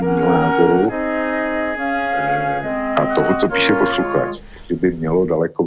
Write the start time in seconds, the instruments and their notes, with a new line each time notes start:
0.00 bassoon A#3, clarinet C#4, oboe A#4, flute F#5
0.87 bassoon C4, clarinet D#4, oboe G#4, flute D#5
1.75 bassoon C#4, clarinet C#4, flute F5
2.61 bassoon G#3, clarinet C4, flute D#5
3.08 oboe F#4
3.48 bassoon A#3, clarinet C#4, oboe F4, flute C#5
3.93 bassoon G#3, clarinet F4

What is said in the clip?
mýho názoru Eh, a toho, co píše posluchač, takže by mělo daleko